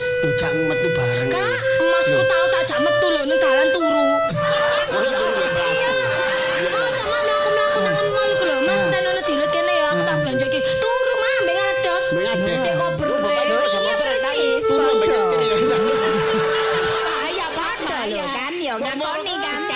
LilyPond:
\new Staff \with { instrumentName = "clarinet" } { \time 4/4 \tempo 4 = 111 b'2. c''4~ | c''4 d''4 c''4 e''4 | d''4 c''2.~ | c''4 d''2 c''4~ |
c''4 d''2 c''4~ | c''1 | d''2 c''8 ais'8 a'4~ | a'1 | }